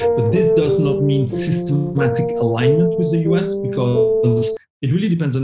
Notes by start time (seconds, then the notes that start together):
0.00 A#3
0.34 A3
0.64 G3
1.31 F3
1.97 A#3
2.59 A3
3.24 G3
3.92 A3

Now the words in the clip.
But this does not mean systematic alignment with the US because it really depends on